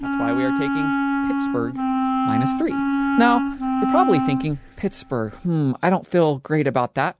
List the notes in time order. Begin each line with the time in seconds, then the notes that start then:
0.00 C#4
1.74 C4
2.65 C#4
3.57 C4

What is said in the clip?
That's why we are taking Pittsburgh minus three. Now, you're probably thinking, Pittsburgh, hmm, I don't feel great about that.